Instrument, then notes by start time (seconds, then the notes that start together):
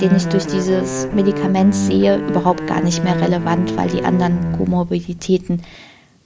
cello
0.00 F3
0.23 E3
0.45 D3
0.65 C3
1.11 D3
1.55 G2
2.02 D3
2.48 D#3
2.90 E3
3.36 A2
3.85 B2
4.30 E2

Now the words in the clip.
den ich durch dieses Medikament sehe, überhaupt gar nicht mehr relevant, weil die anderen Komorbiditäten